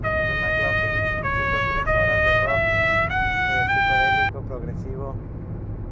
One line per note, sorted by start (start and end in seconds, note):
0.03 1.22 D#5
1.22 1.84 C#5
1.86 2.47 D#5
2.47 3.08 E5
3.09 3.68 F#5
3.68 4.29 G5